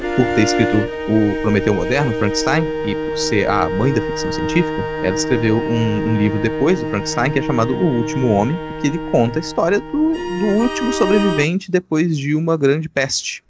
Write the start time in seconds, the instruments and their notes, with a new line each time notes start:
0.00 cello D4, viola F4, violin A#4 F5
0.87 cello D#4, viola D#4, violin G5
2.66 cello D#3
10.13 viola F4, violin A#5
10.57 cello D#4, viola G4, violin D#5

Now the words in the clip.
por ter escrito o Prometeu Moderno, Frankenstein, e por ser a mãe da ficção científica, ela escreveu um, um, livro depois do Frankenstein que é chamado O Último Homem, que ele conta a história do, do último sobrevivente depois de uma grande peste.